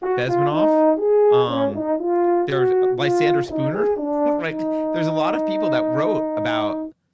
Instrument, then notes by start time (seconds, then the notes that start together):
horn
0.01 F#4
0.27 F4
0.52 D#4
0.97 G#4
1.48 C#4
1.74 D#4
1.99 F4
2.48 F#4
2.97 F4
3.50 D#4
3.73 G#4
3.96 D4
4.45 D#4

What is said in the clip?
Bezmenov. Um, there's Lysander Spooner. like there's a lot of people that wrote about